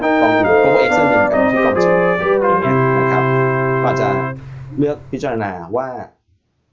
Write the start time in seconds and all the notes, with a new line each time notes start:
0.00 D#4 A#4 G5
0.44 A3 C5 F5
0.88 B3 D4 D5
1.32 C4 D#4 D#5
1.53 G4 C5
1.74 F3 G#4 D5
2.19 G3 G4 B4
2.41 F4 C5
2.59 C3 E4 G4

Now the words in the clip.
กองอื่น Global X เหมือนกันชื่อกอง Genome อย่างเงี้ยนะครับ ก็อาจจะเลือกพิจารณาว่า